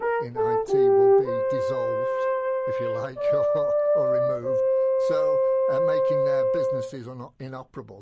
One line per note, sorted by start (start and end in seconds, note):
0.00 0.29 A#4
0.35 0.66 A4
0.68 1.24 G4
1.24 3.13 C5
3.16 4.42 D5
4.42 6.95 C5